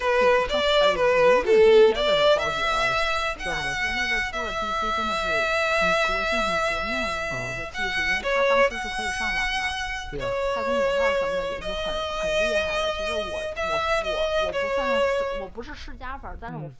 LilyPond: \new Staff \with { instrumentName = "violin" } { \time 4/4 \tempo 4 = 124 b'4 d''4 b'4 a'4 | d''4 e''2 fis''4~ | fis''4 e''2.~ | e''1 |
fis''4 cis''4 fis''2~ | fis''4 cis''2. | dis''1 | e''4 dis''4 cis''2 | }